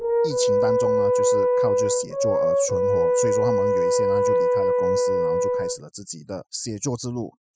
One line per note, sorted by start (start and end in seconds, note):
0.00 0.29 A#4
0.29 2.08 B4
2.09 2.68 C#5
2.68 5.79 B4